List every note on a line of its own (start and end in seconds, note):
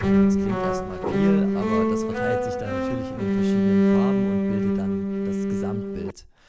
0.01 0.50 G3
0.50 1.03 F#3
1.10 1.60 G3
1.60 2.13 A3
2.13 2.64 B3
2.64 3.17 C4
3.17 6.09 G3